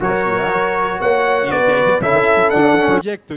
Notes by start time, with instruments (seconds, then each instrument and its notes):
0.00 tuba F#3, trombone F#4, horn A#4, trumpet C#5
1.00 tuba A#3, horn C#5, trumpet F#5
1.50 tuba B3, horn B4, trumpet D5
2.01 tuba C#4, trombone E4, horn A4, trumpet E5
2.50 tuba D4, trombone D4, trumpet F#5
2.78 trombone C#4